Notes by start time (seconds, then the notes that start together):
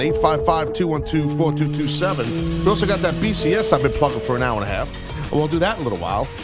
0.00 A3
1.12 D3
2.26 E3
3.38 A3